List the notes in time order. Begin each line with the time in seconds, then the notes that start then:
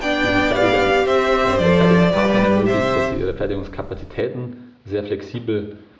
0.00 B3 D4 D5 G5
0.55 G4 F5
1.05 C4 C5 E5
1.58 F3 A4 D5
2.10 G3 G4 B4
2.65 C3 C5 E5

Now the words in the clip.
diesen Fertigern, äh, unseren Fertigungspartnern ermöglicht, dass sie ihre Fertigungskapazitäten sehr flexibel